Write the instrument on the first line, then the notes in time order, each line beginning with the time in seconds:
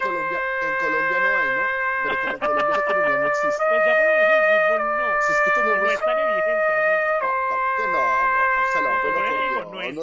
trumpet
0.00 C5
2.40 D5
3.58 D#5
4.78 D5
6.01 D#5
7.20 C5